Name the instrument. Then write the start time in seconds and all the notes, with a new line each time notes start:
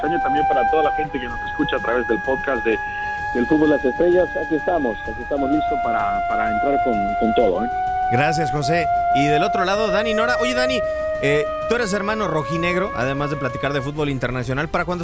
flute
0.00 G5
1.08 G#5
5.36 F5
7.51 F#5
8.60 F5
9.65 D#5
11.78 C#5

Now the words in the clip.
año también para toda la gente que nos escucha a través del podcast de del Fútbol Las Estrellas. Aquí estamos, aquí estamos listos para, para entrar con, con todo. ¿eh? Gracias, José. Y del otro lado, Dani Nora. Oye, Dani, eh, tú eres hermano rojinegro, además de platicar de fútbol internacional. Para cuando